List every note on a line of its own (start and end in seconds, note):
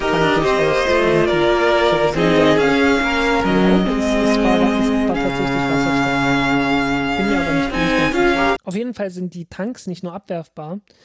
0.00 0.20 D#4
0.00 0.85 G4
0.00 0.41 A#4
0.00 1.26 D#5
0.20 0.42 D4
0.43 0.63 C4
0.43 1.27 C5
0.63 0.84 A#3
0.85 1.29 A3
0.85 2.14 F4
1.26 2.13 A#3
1.26 2.12 A#4
1.26 2.12 D5
2.13 2.56 C4
2.13 2.59 D#4
2.13 3.00 G#4
2.13 2.58 D#5
2.56 2.99 C#4
2.56 3.84 C#4
2.56 3.43 F5
3.00 3.43 A#3
3.00 3.85 A#4
3.43 3.86 F#3
3.43 5.14 D#5
3.84 5.15 G#3
3.84 5.12 C4
3.84 8.34 G#4
5.12 7.29 C#3
5.12 7.70 C#4
5.12 7.71 F5
7.29 7.70 C#4
7.70 8.11 C4
7.70 8.13 D#4
7.70 8.14 G#5
8.11 8.54 C#4
8.11 8.34 F4
8.11 8.57 F5
8.34 8.57 G4
8.34 8.56 A#4